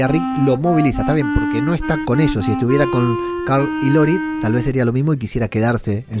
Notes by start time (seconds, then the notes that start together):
0.00 C4
0.61 A#3
0.91 C4
1.17 D4
1.77 D#4
2.10 D4
2.35 C4
2.66 F4
3.54 D#4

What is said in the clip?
a Rick lo moviliza, está bien, porque no está con ellos. Si estuviera con Carl y Lori, tal vez sería lo mismo y quisiera quedarse en